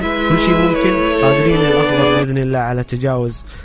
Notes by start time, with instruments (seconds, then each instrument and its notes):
0.00 cello G#3, viola E4, violin B4 E5
0.74 cello A3, violin C#5
1.13 violin A4
1.48 cello B3, viola D4, violin D5
1.90 violin G#4